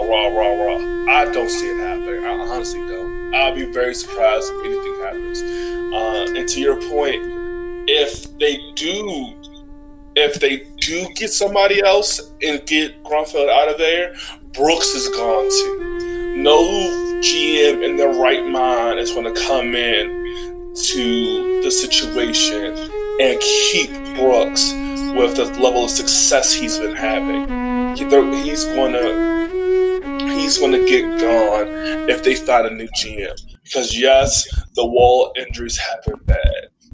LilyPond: \new Staff \with { instrumentName = "viola" } { \time 4/4 \tempo 4 = 59 f'1 | g'4 f'2. | d'1~ | d'2~ d'8 g'4 f'8~ |
f'1~ | f'8 fis'4 dis'4 gis'4 cis'8~ | cis'2 dis'8 cis'8 b8 cis'8 | dis'8 e'8 fis'8 cis'8 fis'8 e'8 dis'4 | }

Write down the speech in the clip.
Rah rah rah. I don't see it happening. I honestly don't. I'll be very surprised if anything happens. Uh, and to your point, if they do if they do get somebody else and get Grunfeld out of there, Brooks is gone too. No GM in their right mind is going to come in to the situation and keep Brooks with the level of success he's been having. He, he's going to he's going to get gone if they find a new GM. Because yes, the wall injuries been bad.